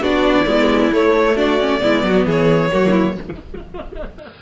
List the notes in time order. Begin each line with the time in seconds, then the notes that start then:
0.00 B3 D4 F#4 D5
0.45 G#3 B3 E4
0.92 A3 C#5
1.35 D4 F#4 D5
1.59 C#4
1.80 G#3 B3 E4
2.03 F#3 F#4
2.25 E3 G#4 C#5
2.71 F#3 A#3 F#4
2.90 E4